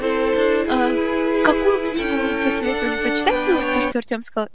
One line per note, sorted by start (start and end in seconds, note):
0.00 0.33 C4
0.00 2.63 E4
0.00 0.64 A4
0.00 0.66 C5
0.36 0.65 D4
0.64 1.96 E4
0.64 1.95 G#4
0.64 1.97 B4
1.96 2.63 C#4
1.96 3.26 A4
1.96 2.61 G5
2.61 3.28 D4
2.61 3.92 D4
2.61 3.26 F#5
3.26 3.92 B3
3.26 3.60 B4
3.26 3.91 G5
3.60 3.92 C#5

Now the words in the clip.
а, Какую книгу вы посоветовали прочитать? Ну, вот то, что Артем сказал.